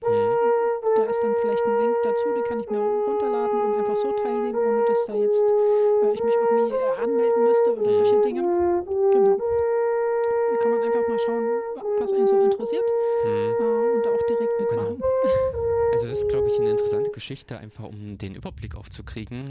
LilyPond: \new Staff \with { instrumentName = "horn" } { \time 4/4 \tempo 4 = 112 ais'4. a'8 ais'2~ | ais'4 gis'2.~ | gis'8 ais'4 gis'2 ais'8~ | ais'8 c''8 ais'4. gis'4 f'8~ |
f'8 g'4 ais'2~ ais'8~ | ais'2 gis'8 g'4 ais'8~ | ais'1 | c''4 ais'4 gis'2 | }